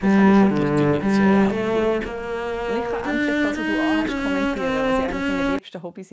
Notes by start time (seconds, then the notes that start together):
0.02 G3
0.50 D3
1.02 G3
1.50 A3
2.04 A#3
3.05 D4
3.55 D#4
4.07 C#4
4.57 C4
5.11 C#4